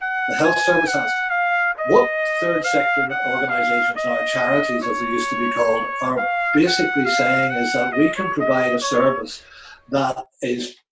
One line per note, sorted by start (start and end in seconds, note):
0.00 0.43 F#5
0.43 0.87 G#5
0.87 1.29 F#5
1.29 1.73 F5
1.77 2.64 D#5
2.64 3.08 F5
3.10 3.49 F#5
3.49 3.93 F5
3.95 4.81 D#5
4.81 6.14 C#5
6.16 6.61 F5
6.65 7.05 F#5
7.05 7.49 F5
7.49 7.92 F#5
7.92 8.14 D#5
8.15 8.37 C#5
8.39 8.81 D#5
8.81 9.25 C#5